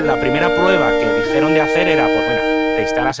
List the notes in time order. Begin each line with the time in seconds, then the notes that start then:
0.00 A#3 A#4 F5
0.06 D4
1.25 D#4 G5